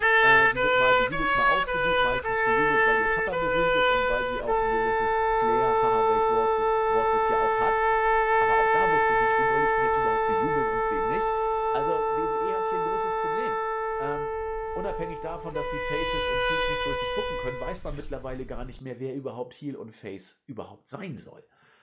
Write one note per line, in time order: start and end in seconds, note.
0.00 0.55 A4
0.55 1.10 B4
1.11 1.66 C#5
1.66 2.22 B4
2.23 3.31 A4
3.31 4.42 B4
4.45 15.54 A4
15.54 17.76 B4